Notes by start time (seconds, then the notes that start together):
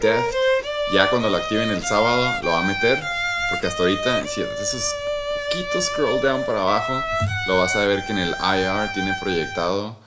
0.01 A#4
0.31 C5
0.63 D5
1.19 D#5
1.82 F5
2.42 G5
3.01 F5
3.62 D#5
4.24 D5
6.66 E5
7.27 F#5
7.88 G5